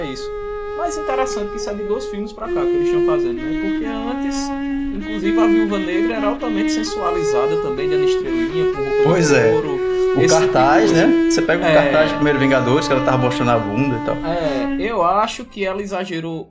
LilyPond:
\new Staff \with { instrumentName = "viola" } { \time 4/4 \tempo 4 = 129 gis'1~ | gis'4~ gis'16 f'2 dis'8.~ | dis'16 cis'2~ cis'8 dis'8 e'8.~ | e'16 dis'8 e'8 cis'8 dis'4 gis'4~ gis'16~ |
gis'8. fis'4 e'8 fis'8 gis'4 a'16~ | a'8. fis'2 e'4~ e'16~ | e'8. d'2.~ d'16~ | d'2. cis'4 | }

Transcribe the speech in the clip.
é isso. Mas interessante que isso é de dois filmes pra cá que eles estão fazendo, né? Porque antes Inclusive a Viúva Negra era altamente sensualizada também, dando estrelinha, com roupa Pois de é. couro. O tipo de cartaz, coisa. né? Você pega o É. cartaz de Primeiro Vingadores, que ela tava mostrando a bunda e tal. É, eu acho que ela exagerou